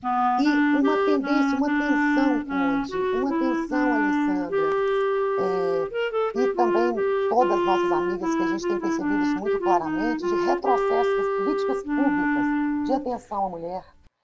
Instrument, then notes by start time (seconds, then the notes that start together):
clarinet
0.02 B3
0.43 D4
0.82 G4
1.20 C#4
1.64 D4
2.45 C#4
2.88 F#4
3.26 E4
3.67 D4
4.48 G4
5.91 A#4
6.11 A4
6.34 G4
6.54 F4
6.93 G4
7.37 F4
8.18 E4
8.60 F4
8.79 E4
8.99 D4
9.42 G4
9.60 F4
9.80 D#4
10.19 F4
10.62 G4
11.83 D4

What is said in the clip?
e uma tendência, uma tensão, Conde, uma tensão, Alessandra, é, e também todas as nossas amigas que a gente tem percebido isso muito claramente, de retrocesso das políticas públicas de atenção à mulher,